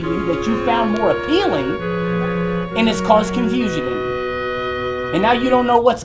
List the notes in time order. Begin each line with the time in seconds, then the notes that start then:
0.00 C#4 F4 G#4 C#5
0.45 C4
0.89 A#3 A#4
1.36 F#4
1.78 F3 G#4 B4
2.69 F#3 F#4 A#4
3.57 B2 B4 D#5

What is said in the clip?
you that you found more appealing, Yeah. and it's caused confusion in you. And now you don't know what's